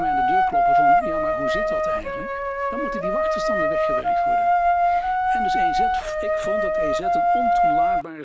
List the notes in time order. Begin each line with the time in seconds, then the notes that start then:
0.00 F#5
0.51 F5
1.00 D#5
2.03 C#5
3.01 D#5
4.03 F5
5.00 F#5
6.01 D#5
7.01 F5